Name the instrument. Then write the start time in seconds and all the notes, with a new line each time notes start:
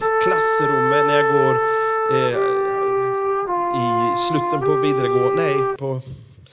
trombone
0.00 A4
2.32 G4
3.46 F4
4.61 G4